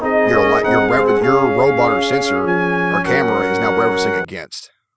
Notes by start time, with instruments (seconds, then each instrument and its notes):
0.00 tuba C4, trombone D#4, horn G#4, trumpet D#5
0.31 tuba A#3, trombone C#4
0.61 tuba C4, trombone D#4, trumpet F#5
0.89 tuba G#3, trombone C4, trumpet F5
1.07 trumpet F#5
1.22 trombone C#4, tuba C#4, trumpet F5
2.44 tuba F3, trumpet G#5
3.04 tuba F#3, horn A#4, trumpet F#5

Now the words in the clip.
your, your, rever- your robot or sensor or camera is now referencing against.